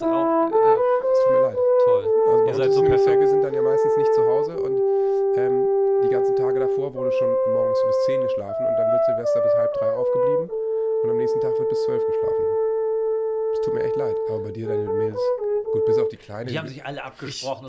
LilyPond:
\new Staff \with { instrumentName = "horn" } { \time 4/4 \tempo 4 = 119 e'4 a'8 b'8 c''4 b'4 | a'4 g'2 a'4~ | a'4 g'2.~ | g'4.~ g'16 c''2~ c''16~ |
c''8. e''4. d''4 cis''8 b'16~ | b'8. a'2.~ a'16~ | a'1~ | a'4 gis'8 a'8 b'8 gis'8 a'4 | }